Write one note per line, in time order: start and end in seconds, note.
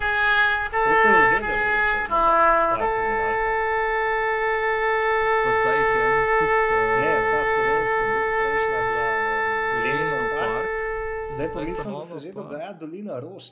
0.00 0.69 G#4
0.72 1.41 A4
1.41 2.09 G#4
2.09 2.79 E4
2.79 11.85 A4